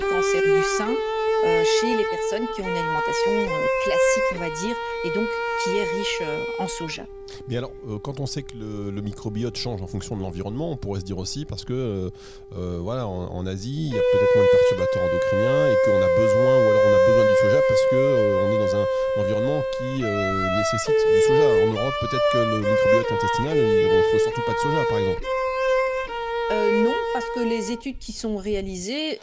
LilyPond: \new Staff \with { instrumentName = "violin" } { \time 4/4 \tempo 4 = 69 g'4 a'2 ais'4 | c''4 ais'2. | g'1~ | g'1 |
b'4 c''2.~ | c''2. e''4 | a'4 d''4 c''8 ais'8 a'4 | ais'4 c''4 ais'2 | }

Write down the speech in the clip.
cancer du sein chez les personnes qui ont une alimentation classique, on va dire, et donc qui est riche en soja. Mais alors, euh, quand on sait que le, microbiote change en fonction de l'environnement, on pourrait se dire aussi parce que euh, euh, voilà, en, Asie, il y a peut-être moins de perturbateurs endocriniens et qu'on a besoin, ou alors on a besoin du soja parce que on est dans un, environnement qui nécessite du soja. En Europe, peut-être que le microbiote intestinal, il, il faut surtout pas de soja, par exemple. Non, parce que les études qui sont réalisées